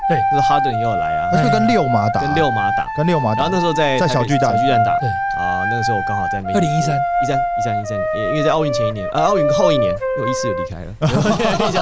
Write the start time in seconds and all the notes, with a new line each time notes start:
0.00 G5
0.71 F5
2.12 G5
2.85 A5
4.28 F5
4.98 G5
6.43 F5
7.83 D#5
8.56 D5
8.94 D#5
9.12 F5
9.27 D5
9.99 C5